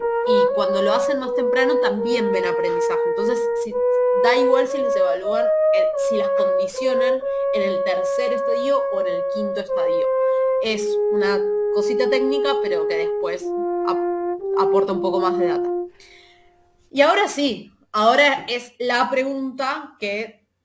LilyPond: \new Staff \with { instrumentName = "horn" } { \time 4/4 \tempo 4 = 121 ais'8 b'8 cis''4. b'4. | ais'2.~ ais'8 b'8~ | b'4. cis''4 dis''4. | cis''4. c''4 cis''4.~ |
cis''2.~ cis''8 c''8~ | c''4. gis'2~ gis'8~ | gis'2. f'4~ | f'4 g'4 f'2 | }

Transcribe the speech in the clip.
Y cuando lo hacen más temprano también ven aprendizaje. Entonces, si, da igual si las evalúan, si las condicionan en el tercer estadio o en el quinto estadio. Es una cosita técnica, pero que después ap- aporta un poco más de data. Y ahora sí, ahora es la pregunta que